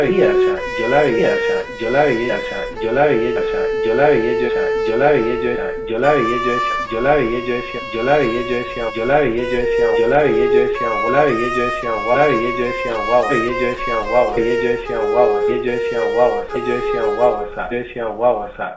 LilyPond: \new Staff \with { instrumentName = "viola" } { \time 4/4 \tempo 4 = 109 fis'4 b'4 ais'4 b'4~ | b'4 a'2.~ | a'2. d''4~ | d''8 cis''2.~ cis''8~ |
cis''4 b'8 ais'4 gis'4 cis''8~ | cis''8 dis''4 cis''4. c''8 cis''8 | dis''8 c''8 cis''8 c''8 ais'4 gis'4~ | gis'8 ais'4. gis'2 | }